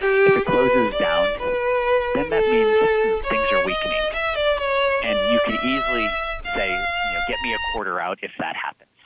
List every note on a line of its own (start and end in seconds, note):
0.01 0.45 G4
0.45 0.91 B4
0.91 1.37 D5
1.38 2.29 B4
2.29 3.21 A4
3.23 3.66 C#5
3.66 4.12 D#5
4.13 4.35 E5
4.35 4.58 D5
4.58 5.03 C#5
5.04 5.48 D5
5.48 6.40 E5
6.44 7.31 F5
7.31 7.77 A#5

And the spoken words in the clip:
If it closes down, then that means hmm, things are weakening. And you could easily say, you know, get me a quarter out if that happens.